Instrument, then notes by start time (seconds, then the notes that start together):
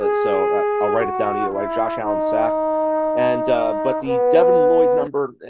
trombone
0.00 G#4
0.99 F#4
1.51 E4
2.01 D#4
4.04 B3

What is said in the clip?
So uh, I'll write it down either way. Josh Allen sack and uh, but the Devin Lloyd number,